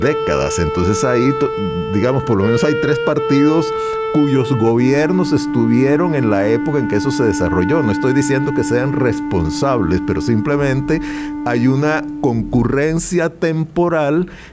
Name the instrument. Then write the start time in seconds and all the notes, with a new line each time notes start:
clarinet
0.00 A4
2.38 A#4
3.14 A4
4.74 D4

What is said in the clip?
décadas. Entonces ahí, digamos, por lo menos hay tres partidos cuyos gobiernos estuvieron en la época en que eso se desarrolló. No estoy diciendo que sean responsables, pero simplemente hay una concurrencia temporal